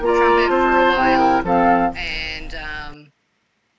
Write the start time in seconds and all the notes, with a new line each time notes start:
0.00 A#3 F4 A#5
0.07 D5
0.47 C4 C5 A5
0.94 C3 E4 G5
1.18 A#4
1.43 F3 C4 A4 F5